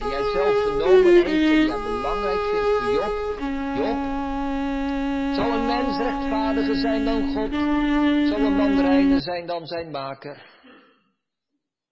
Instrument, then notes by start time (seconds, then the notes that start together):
viola
0.01 G#4
0.85 F#4
1.02 F4
1.26 D#4
1.68 G#4
3.39 C#4
7.51 D4
8.36 C#4